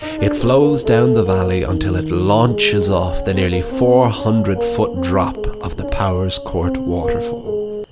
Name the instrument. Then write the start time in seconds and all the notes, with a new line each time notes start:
tuba
0.01 D#4
0.18 D4
0.41 C4
0.60 A#3
0.84 A3
1.25 A#3
1.63 D#3
2.48 G#3
2.89 C#4
3.34 C4
3.51 A#3
3.70 C4
4.16 C#4
4.55 A#3
4.95 C4
5.35 G#3
5.79 C#4
6.62 C4
7.00 A#3
7.45 G#3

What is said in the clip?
It flows down the valley until it launches off the nearly 400 foot drop of the Powerscourt waterfall.